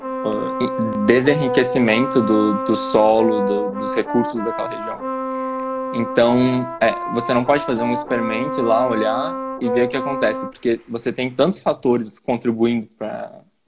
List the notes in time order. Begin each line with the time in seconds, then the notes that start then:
0.00 C4
1.26 B3
1.90 C4
3.14 B3
3.73 C4
4.04 D4
4.35 E4
4.97 C4
6.21 E4
6.81 F4
7.46 E4
7.75 D4
8.08 C4
9.61 B3
9.91 C4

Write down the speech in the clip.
desenriquecimento do, do solo, do, dos recursos daquela região. Então, é, você não pode fazer um experimento e lá olhar e ver o que acontece, porque você tem tantos fatores contribuindo para